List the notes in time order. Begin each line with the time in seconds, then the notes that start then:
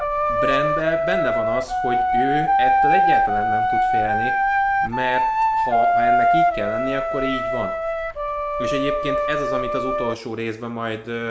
0.00 D5
0.83 E5
1.67 F#5
2.46 G5
3.27 F#5
4.07 G5
4.91 A5
5.70 F5
6.51 E5
8.15 D5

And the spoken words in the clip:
Brandben benne van az, hogy ő ettől egyáltalán nem tud félni, mert ha, ha ennek így kell lenni, akkor így van. És egyébként ez az, amit az utolsó részben majd,